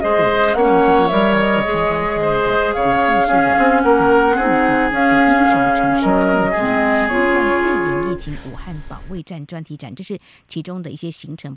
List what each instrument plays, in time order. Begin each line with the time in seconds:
0.00 bassoon G#3, clarinet G#4, oboe C5, flute D#5
0.53 bassoon A#3, clarinet C#4, oboe C#5, flute F#5
1.07 bassoon G3, clarinet A#4, flute E5
1.38 flute D#5
1.64 bassoon G#3, clarinet G#4
2.21 oboe C5
2.72 bassoon C#3, oboe C#5, flute F5
3.27 bassoon C#4, clarinet C#4, oboe G#4
3.58 bassoon C4
3.81 bassoon A#3, oboe A#4, flute F#5
4.35 bassoon C4, clarinet D#4, oboe G#4
4.91 clarinet C#4, bassoon C#4, flute F5
5.48 bassoon C#3
6.02 bassoon F#3, oboe A#4, flute D#5
6.51 bassoon G#3, oboe G#4
6.57 clarinet C4
7.08 bassoon C#3, clarinet F4, flute C#5